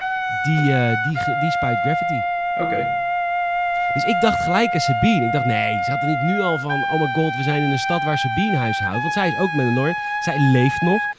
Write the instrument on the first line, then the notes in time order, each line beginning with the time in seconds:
trumpet
0.00 F#5
1.15 F5
6.68 G5
8.92 G#5